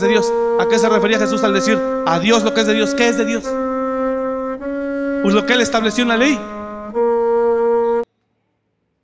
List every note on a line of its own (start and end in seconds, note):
0.00 1.10 A#3
1.10 2.25 C4
2.26 3.41 C#4
3.42 4.58 C4
4.59 5.74 C#4
5.78 6.93 G#3
6.93 8.03 A#3